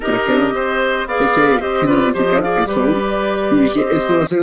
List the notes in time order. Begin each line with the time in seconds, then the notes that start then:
0.00 D#4 G4 A#4 D#5
0.26 D4
0.54 C4 C5
1.05 B3 G#4 D5 F5
1.60 C4 G4 C5 D#5
1.86 F4 B4 D5
2.13 F3 G4 C5 D#5
2.41 G#4 D5 F5
2.65 G3 G4 B4 D5
3.75 C4 C5 D#5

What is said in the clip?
trajeron ese género musical, el soul. Y dije, esto va a ser